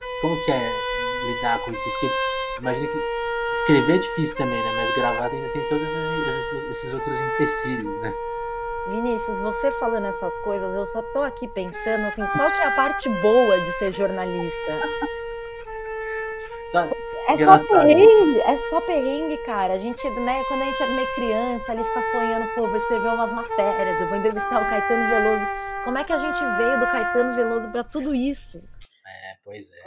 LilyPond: \new Staff \with { instrumentName = "oboe" } { \time 4/4 \tempo 4 = 69 b'2 c''4 ais'4~ | ais'4 c''4 ais'2 | a'4 ais'2.~ | ais'4. gis'8 g'4 c''4 |
ais'2 a'4 ais'4~ | ais'2. c''4~ | c''4 a'4 ais'4 a'4 | g'2 f'2 | }